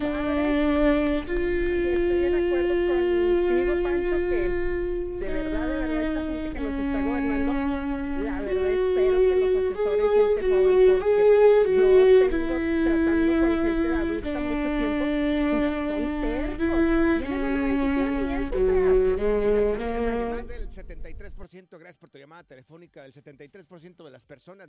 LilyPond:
\new Staff \with { instrumentName = "viola" } { \time 4/4 \tempo 4 = 94 d'2 f'2~ | f'1~ | f'16 dis'2 cis'4.~ cis'16~ | cis'4~ cis'16 fis'2 gis'8.~ |
gis'16 fis'4 gis'4 fis'4 e'8.~ | e'2~ e'16 d'4.~ d'16~ | d'2 e'4 cis'4~ | cis'4 fis4 gis4 ais4 | }